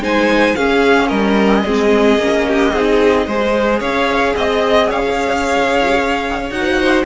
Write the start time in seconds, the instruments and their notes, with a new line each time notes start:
0.00 cello G#3, viola D#4, violin C5 G#5
0.55 viola C#4, cello C#4, violin G#4 F5
1.07 cello G3, violin A#4 D#5
1.65 cello G#3, viola C4, violin G#4
2.17 cello A#3, viola C#4
2.47 violin G4
2.72 cello C4, viola D#4, violin G#4
3.26 cello G#3, viola G#4, violin C5
3.79 cello C#4, violin C#5 F5
4.36 cello C4, violin D#5
4.89 cello C#4, violin C#5 F5
6.50 cello D#4, viola F#4, violin F#5
6.79 violin C5